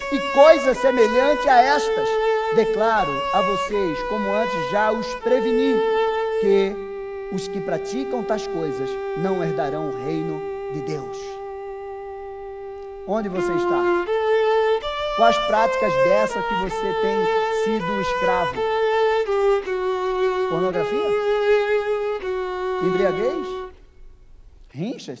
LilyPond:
\new Staff \with { instrumentName = "violin" } { \time 4/4 \tempo 4 = 81 cis''4 b'4 a'2 | cis''4 b'2 a'4~ | a'4 g'2.~ | g'1~ |
g'2 f'4 a'4 | d''4 c''4 ais'8 a'4. | b'4 a'4 g'8 fis'4. | gis'2 fis'2 | }